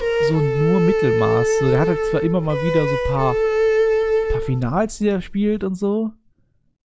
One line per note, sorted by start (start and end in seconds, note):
0.00 0.34 A#4
0.34 2.48 A4
2.49 3.18 B4
3.18 4.60 A4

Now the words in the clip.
so nur Mittelmaß. So, der hat halt zwar immer mal wieder so ein paar, paar Finals, die er spielt und so,